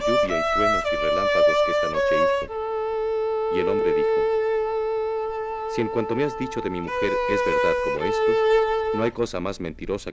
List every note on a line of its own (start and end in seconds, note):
0.00 0.28 D5
0.29 0.84 E5
0.84 1.93 D5
1.93 2.47 C#5
2.47 6.87 A4
6.87 7.97 B4
8.00 9.10 A4